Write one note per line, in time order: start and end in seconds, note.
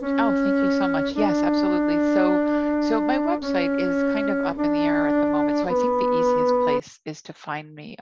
0.00 1.13 C#4
1.14 3.40 D4
3.40 4.53 C#4
4.56 5.67 D4
5.67 6.80 B3